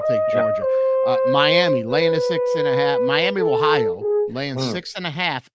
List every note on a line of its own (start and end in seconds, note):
0.00 0.61 D#5
0.61 1.83 C5
1.87 3.37 B4
3.37 3.98 A4
4.01 4.31 G#4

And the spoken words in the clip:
take Yeah. Georgia. Uh, Miami laying a six and a half. Miami, Ohio laying Hmm. six and a half